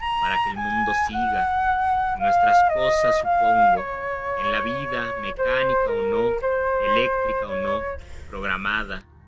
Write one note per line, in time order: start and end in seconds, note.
0.00 0.53 A#5
0.56 1.09 G#5
1.12 2.18 F#5
2.19 2.69 F5
2.69 3.22 D#5
3.24 3.76 F5
3.76 5.35 C#5
5.37 5.87 C5
5.87 6.40 A#4
6.41 7.47 C5
7.47 8.00 C#5